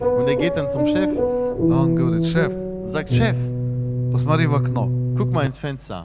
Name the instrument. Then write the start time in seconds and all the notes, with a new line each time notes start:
tuba
0.00 B3
0.39 C#4
0.76 D4
1.17 B3
1.59 E3
2.34 F#3
3.10 B2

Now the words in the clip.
Und er geht dann zum Chef А он говорит, шеф, und sagt, Chef, посмотри в окно. Guck mal ins Fenster.